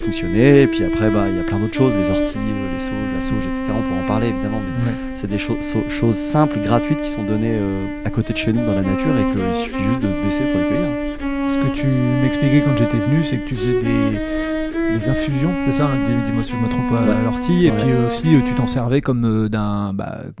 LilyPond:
\new Staff \with { instrumentName = "viola" } { \time 4/4 \tempo 4 = 102 e'2. d'4 | c'1~ | c'4 d'2.~ | d'2 dis'8 d'8 c'4 |
ais8 c'8 d'2 cis'4 | d'2. fis'8 cis'8 | dis'4 e'8 dis'8 cis'2 | b2 ais4 b4 | }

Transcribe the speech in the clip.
fonctionner. Et puis après, bah, il y a plein d'autres choses, les orties, euh, les sauges, la sauge, etc. On pourra en parler évidemment, mais c'est des choses simples, gratuites qui sont données à côté de chez nous dans la nature et qu'il suffit juste de se baisser pour les cueillir. Ce que tu m'expliquais quand j'étais venu, c'est que tu faisais des, des infusions, c'est ça hein, Dis-moi si je me trompe à l'ortie. Et puis aussi, euh, tu t'en servais comme euh, d'un, bah,